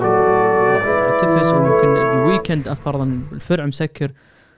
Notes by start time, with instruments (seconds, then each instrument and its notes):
0.00 tuba F#3, trombone F#4, horn A4, trumpet D5
0.82 tuba G#3, trombone E4, horn B4
1.24 tuba E3
1.63 tuba A3, trumpet C#5
2.04 horn A4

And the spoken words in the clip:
و- وراح أعتفس ويمكن الويكند فرضا الفرع مسكر